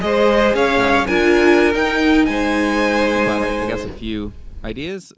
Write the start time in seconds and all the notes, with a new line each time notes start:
0.00 G#3 G#4 C5 D#5
0.53 C#4 C#5 F5
1.06 D4 F4 A#4 G#5
1.73 D#4 G5
2.25 G#3 C5 G#5